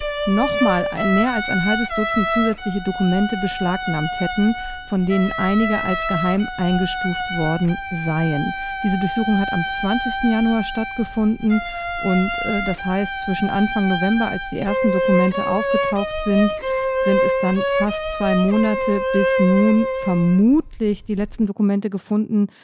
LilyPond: \new Staff \with { instrumentName = "violin" } { \time 4/4 \tempo 4 = 94 d''4. e''8 fis''4 e''4 | fis''1 | e''2 fis''2 | g''1~ |
g''2 f''2 | g''2. c''4 | cis''4 dis''4 c''4. cis''8 | dis''4 c''2. | }